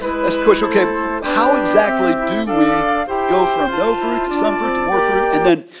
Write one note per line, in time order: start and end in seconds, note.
0.00 0.61 G#3
0.00 1.22 E4
0.00 0.60 B4
0.00 0.61 B4
0.60 1.22 A3
0.60 1.21 A4
0.60 1.21 C5
1.21 1.84 B3
1.21 1.83 D4
1.21 2.43 G4
1.21 1.83 D5
1.83 2.16 C4
1.83 2.46 C4
1.83 2.45 E5
2.17 2.44 E4
2.44 3.07 D4
2.44 3.05 A4
2.44 3.07 D5
2.44 3.08 F5
3.07 3.66 E4
3.07 3.67 G4
3.07 4.29 C5
3.07 3.69 G5
3.66 3.97 F4
3.66 4.89 F4
3.66 4.91 A5
4.00 4.29 E4
4.29 4.59 D4
4.29 5.50 D5
4.60 4.90 C4
4.90 5.50 A#3
4.90 5.50 G4
4.90 5.50 G5